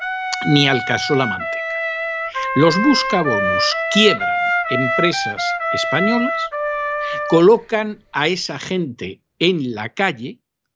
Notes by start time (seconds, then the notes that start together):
0.00 F#5
1.38 E5
2.34 C5
3.24 D5
3.71 E5
4.19 F5
4.64 E5
5.12 G5
5.36 F5
5.59 E5
6.51 D5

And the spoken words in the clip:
ni al caso la manteca. Los buscabonus quiebran empresas españolas, colocan a esa gente en la calle,